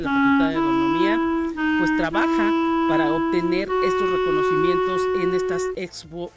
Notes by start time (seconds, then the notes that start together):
0.03 C#4
0.52 E4
1.54 D#4
2.10 E4
3.65 F#4